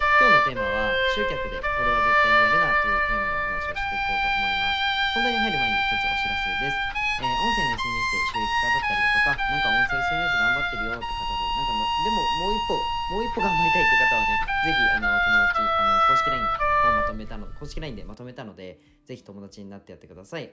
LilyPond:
\new Staff \with { instrumentName = "oboe" } { \time 4/4 \tempo 4 = 112 d''4 c''2 d''4~ | d''2. g''4~ | g''1~ | g''4 gis''8 ais''4 c'''4 ais''8~ |
ais''8 gis''4 g''4 f''4.~ | f''8 ais''2.~ ais''8~ | ais''4 a''2 g''4 | f''4 e''2 d''4 | }